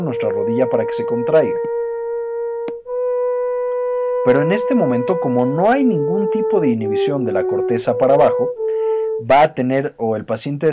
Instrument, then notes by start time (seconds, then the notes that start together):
horn
0.00 A#4
2.85 B4
5.71 A4
6.79 G4
7.12 F#4
7.85 B4
8.56 A4